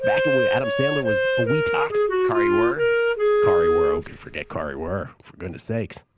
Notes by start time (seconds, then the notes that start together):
0.00 C5
0.61 C#5
1.04 C5
1.46 A#4
1.89 G#4
2.08 F#4
2.31 F4
2.75 A#4
3.16 G#4